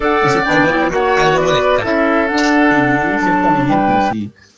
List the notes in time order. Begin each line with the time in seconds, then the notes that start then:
0.00 D4 A4 D5 F#5
0.22 C#4
0.44 B3 D4 G5
0.69 E4
0.90 A#3 F#4 C#5 F#5
1.34 B3 D5
1.40 B4
1.79 C#4 E4 A4 E5
2.27 D4 F#5
3.20 F#3 A5
3.67 G3 B4 G5